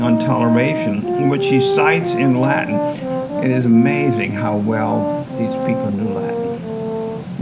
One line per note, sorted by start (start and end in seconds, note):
0.00 0.98 D#4
1.02 1.35 F4
1.35 2.00 G4
2.00 2.32 F4
2.32 2.64 D#4
2.64 2.97 D4
2.99 3.28 C4
3.28 3.44 D4
3.44 3.61 D#4
3.63 4.29 F4
4.29 4.62 D#4
4.62 5.27 D4
5.27 5.93 C4
5.94 6.60 A#3
6.60 7.24 A3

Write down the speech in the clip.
on toleration, in which he cites in Latin. It is amazing how well these people knew Latin. I